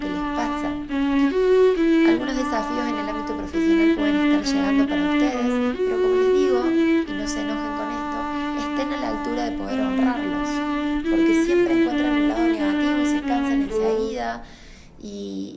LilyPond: \new Staff \with { instrumentName = "viola" } { \time 4/4 \tempo 4 = 136 d'2 cis'4 fis'4 | e'4 d'2. | e'4 d'4 cis'4 d'4 | b4 fis'2 e'4 |
d'1~ | d'2 c'4 d'4~ | d'4 e'4 f'8 e'8 d'4 | e'8 d'4. cis'4 a4 | }